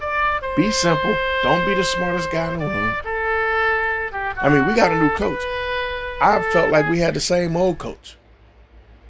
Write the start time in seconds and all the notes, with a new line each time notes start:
0.00 D5
0.41 C5
2.59 D5
3.04 A4
4.12 G4
4.36 F#4
4.78 A4
5.20 B4
6.29 A4
6.74 G#4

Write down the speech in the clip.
Be simple. Don't be the smartest guy in the room. I mean, we got a new coach. I felt like we had the same old coach.